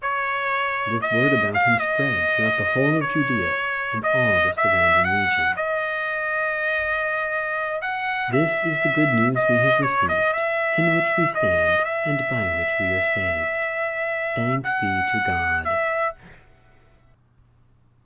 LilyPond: \new Staff \with { instrumentName = "trumpet" } { \time 4/4 \tempo 4 = 119 cis''2 dis''4 f''8 dis''8~ | dis''2 cis''2 | dis''4 e''4 fis''4 dis''4~ | dis''2.~ dis''8 fis''8~ |
fis''8 e''2 dis''4 cis''8 | dis''8 e''2 dis''4 e''8~ | e''1~ | e''4 fis''2 e''4 | }